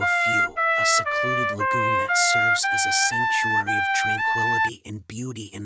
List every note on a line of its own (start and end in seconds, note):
0.00 0.51 F5
0.56 1.04 E5
1.04 1.57 D5
1.59 2.08 C5
2.08 2.60 F5
2.62 3.11 G5
3.11 3.63 A5
3.66 4.17 G5
4.17 4.69 A5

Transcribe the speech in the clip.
a few, a secluded lagoon that serves as a sanctuary of tranquility and beauty in